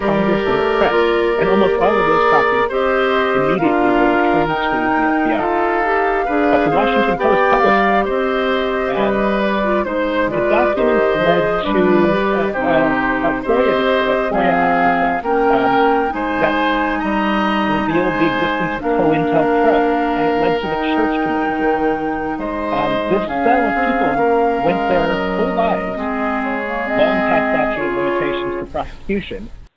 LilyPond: <<
  \new Staff \with { instrumentName = "flute" } { \time 4/4 \tempo 4 = 67 d''2 ais'4 dis''4 | f''4 g''4 f''2 | g''8 f''8 dis''4. d''8 c''8 d''8 | dis''4 d''4 c''4 dis''4 |
f''4 g''4 gis''4 ais''4 | gis''4 f''2 g''4~ | g''4 dis''4 f''2 | dis''4. cis''8 dis''4 cis''4 | }
  \new Staff \with { instrumentName = "oboe" } { \time 4/4 ais'2 d''4 c''4 | ais'2 a'4 b'8 c''8 | d''4 c''4 b'4 c''8 b'8 | c''4 b'4 g'4 c''4 |
gis'4 ais'4 c''4 dis''4 | c''4 ais'2.~ | ais'4 c''4 gis'4 ais'4~ | ais'4 gis'2. | }
  \new Staff \with { instrumentName = "clarinet" } { \time 4/4 g'4 f'8 g'8 gis'4 g'4 | f'4 dis'4 f'8 g'8 gis'4 | g'2~ g'8. f'16 dis'8 f'8 | g'8 gis'8 d'8 g'8 dis'4 g'4 |
c'4 cis'4 dis'2~ | dis'4 d'2 dis'4~ | dis'2 cis'2~ | cis'4 c'8. ais16 c'4 f'4 | }
  \new Staff \with { instrumentName = "bassoon" } { \time 4/4 g8 a8 ais2 c'4 | d'4 dis'2 d'8 c'8 | b8 g8 c'4 g4 gis4 | dis8 f8 g4 c4 c'4 |
f4 ais4 gis4 g4 | gis4 ais2 dis'4 | dis4 gis4 cis'8 c'8 ais8 gis8 | fis4 gis2 cis4 | }
>>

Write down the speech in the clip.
Congress and the press. And almost all of those copies immediately were returned to the FBI. But the Washington Post published them, and the documents led to a, a, a FOIA, a FOIA Act request um, that revealed the existence of COINTELPRO, and it led to the Church Committee hearings. And this mm. cell of people went their whole lives, long past statute of limitations for prosecution,